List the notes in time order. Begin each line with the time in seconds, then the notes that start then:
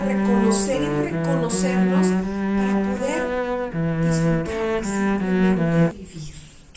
0.00 G3
0.72 D3
1.11 E3
1.51 F#3
2.23 G3
2.97 B3
3.72 E3
4.45 A3
4.83 G3
5.20 F#3
5.57 E3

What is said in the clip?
reconocer y reconocernos para poder disfrutar y simplemente vivir.